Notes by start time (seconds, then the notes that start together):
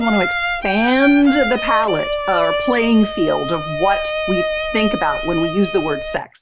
0.00 F5
0.61 G5
1.25 F5
1.54 D#5
1.87 D5
2.79 D#5